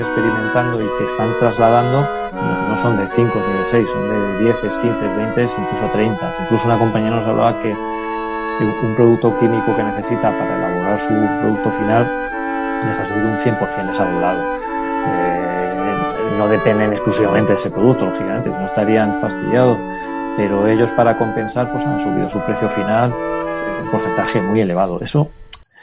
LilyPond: <<
  \new Staff \with { instrumentName = "flute" } { \time 4/4 \tempo 4 = 78 b'8 cis''8 dis''4 f''4 fis''4~ | fis''4 dis''4 e''4 fis''4 | gis''4 e''4 a''2 | g''4 e''4 fis''4 g''4~ |
g''4 fis''4 g''4 a''8 g''8 | fis''4 e''4 d''4 e''4 | fis''4 a''2 g''4 | fis''4 e''4 d''4 cis''4 | }
  \new Staff \with { instrumentName = "oboe" } { \time 4/4 fis'4 b'2 ais'4 | cis''4 b'4. ais'8 b'4~ | b'2 cis''2 | b'4 a'2 b'4 |
a'2 b'4 a'4~ | a'8 d''8 cis''4 b'4 a'4~ | a'1~ | a'4 b'4 a'8 gis'8 a'4 | }
  \new Staff \with { instrumentName = "clarinet" } { \time 4/4 dis'8 e'8 fis'4 gis'4 cis'4 | fis'2 e'4 fis'4 | e'1 | d'4 e'4 d'2 |
e'4 d'2 e'4 | d'8 a'4 g'8 fis'4 e'4 | d'2 e'2 | d'4 b4 e'2 | }
  \new Staff \with { instrumentName = "bassoon" } { \time 4/4 b,4 b8 ais8 gis4 fis4 | ais4 b4 cis'4 dis'4 | e'4 gis4 a2 | b4 cis'4 d'4 b4 |
cis'4 d'4 b4 cis'4 | d'4 a4 b4 cis'4 | d'4 fis4 cis'2 | d'4 gis4 e4 a4 | }
>>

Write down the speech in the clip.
experimentando y que están trasladando no, no son de 5 ni de 6, son de 10, 15, 20, incluso 30. Incluso una compañía nos hablaba que un producto químico que necesita para elaborar su producto final les ha subido un 100%, les ha doblado. Eh, no dependen exclusivamente de ese producto, lógicamente, si no estarían fastidiados, pero ellos para compensar pues han subido su precio final un porcentaje muy elevado. Eso,